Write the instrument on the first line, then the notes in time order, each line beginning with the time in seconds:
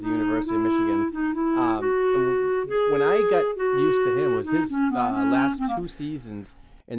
clarinet
0.00 D#4
0.44 E4
1.11 D#4
1.33 E4
1.78 F#4
2.67 G#4
3.56 F#4
4.43 D#4
4.69 C#4
4.90 B3
5.11 C#4
5.57 C4
5.67 A#3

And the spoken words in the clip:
the University of Michigan. Um, and when I got used to him was his uh, last two seasons in